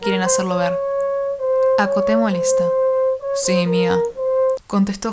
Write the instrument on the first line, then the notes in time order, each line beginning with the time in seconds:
horn
0.01 A#4
0.23 C5
0.47 C#5
1.38 C5
1.82 C#5
2.29 C5
3.20 C#5
3.43 C5
3.66 A#4
4.15 C5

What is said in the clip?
quieren hacerlo ver. Acoté molesta. Sí, mía, contestó